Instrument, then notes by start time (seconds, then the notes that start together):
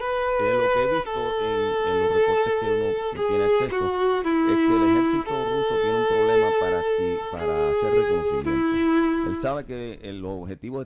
violin
0.00 B4
1.05 A4
3.16 G#4
3.71 F#4
4.24 E4
5.25 A4
7.39 G#4
8.44 E4